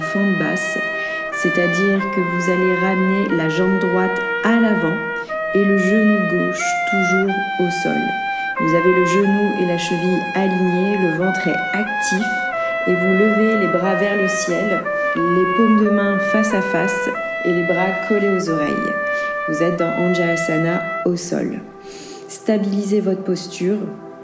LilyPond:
\new Staff \with { instrumentName = "trumpet" } { \time 4/4 \tempo 4 = 91 dis''2 d''4 c''4~ | c''4 ais'2. | dis''2 f''4 g''4~ | g''4 c''4 gis''2~ |
gis''4 fis''4 gis''8 fis''8 e''4~ | e''4 dis''4 e''8 d''8 cis''4 | d''4 b'4 e''2 | d''2 e''2 | }